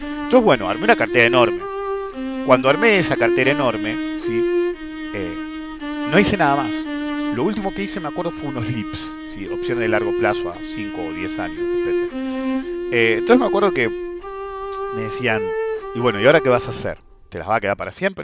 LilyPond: \new Staff \with { instrumentName = "viola" } { \time 4/4 \tempo 4 = 114 d'4 dis'4 f'4 g'4 | c'4 d'8 dis'8 f'8 d'8 dis'4 | f'4 dis'2 d'4 | dis'4 d'4 dis'2~ |
dis'2 f'2 | dis'2 f'4 c'4 | f'2. g'4~ | g'4 a'4 g'2 | }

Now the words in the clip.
Entonces, bueno, armé una cartera enorme. Cuando armé esa cartera enorme, ¿sí? Eh, no hice nada más. Lo último que hice, me acuerdo, fue unos LIPS, opciones de largo plazo a 5 o 10 años, depende. Eh, entonces me acuerdo que me decían, y bueno, ¿y ahora qué vas a hacer? ¿Te las va a quedar para siempre?